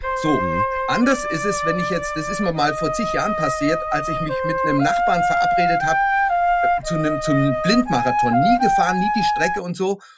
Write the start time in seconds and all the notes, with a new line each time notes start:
0.02 C5
1.02 D5
2.53 D#5
4.28 C5
4.79 F5
5.79 G5
6.29 F5
6.83 D#5
7.85 G#5
8.32 F5
8.59 G5
8.83 G#5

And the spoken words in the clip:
So, mhm. anders ist es, wenn ich jetzt, das ist mir mal vor zig Jahren passiert, als ich mich mit einem Nachbarn verabredet habe, äh, zu einem zum Blindmarathon, nie gefahren, nie die Strecke und so.